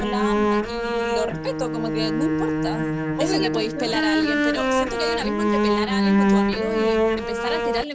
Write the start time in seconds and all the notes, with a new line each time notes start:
0.00 G#3
0.64 A#3
1.31 D#3
3.92 D#4
4.24 D4
4.55 C4
4.87 A#3
5.22 G#3
5.87 G3
6.54 A3
7.18 A#3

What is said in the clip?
la ama y lo respeto, como que no importa. Obvio que podéis pelar a alguien, pero siento que hay un abismo entre pelar a alguien con tu amigo y empezar a tirarle